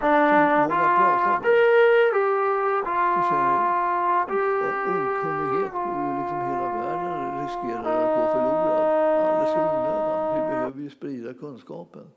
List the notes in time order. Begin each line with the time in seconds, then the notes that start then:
0.01 D4
0.69 F4
1.43 A#4
2.12 G4
2.84 F4
4.29 G4
5.72 F4
7.84 D#4